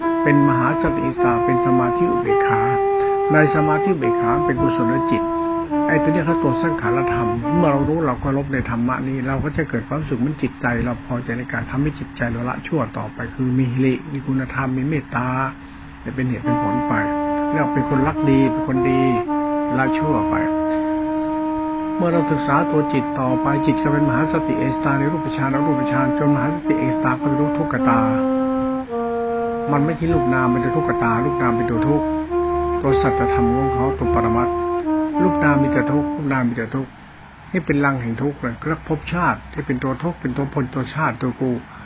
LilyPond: \new Staff \with { instrumentName = "saxophone" } { \time 4/4 \tempo 4 = 53 e'4 f'4 g'4. f'8 | e'4 d'8 e'8 f'8 d'8 cis'4~ | cis'1~ | cis'2~ cis'8 d'4. |
dis'8 f'8 d'8 dis'2 d'8~ | d'8 dis'2 d'4 dis'8 | d'8 c'4 ais4 f'4. | dis'8 f'8 g'4 f'8. dis'16 d'4 | }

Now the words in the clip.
เป็นมหาสติเอสตา เป็นสมาธิอุเบกขาในสมาธิอุเบกขาเป็นกุศลจิตไอ้ตัวนี้เขาตัวสังขารธรรม เมื่อเรารู้เราก็ลบในธรรมะนี้ เราก็จะเกิดความสุขมันจิตใจ เราพอใจในการทำให้จิตใจเราละชั่วต่อไป คือมีฮิริมีคุณธรรมมีเมตตาจะเป็นเหตุเป็นผลไปเราเป็นคนรักดีเป็นคนดีละชั่วไปเมื่อเราศึกษาตัวจิตต่อไปจิตก็เป็นมหาสติเอสตาในรูปฌานรูปฌานจนมหาสติเอสตาก็ไปรู้ทุกขตามันไม่ใช่รูปนามเป็นตัวทุกขตารูปนามเป็นตัวทุกตัวสัจธรรมของเขาตัวปรมัตถรูปนามมีแต่ทุกข์รูปนามมีแต่ทุกข์นี่เป็นลังแห่งทุกข์เลยรักภพชาติที่เป็นตัวทุกข์เป็นตัวพลตัวชาติตัวกู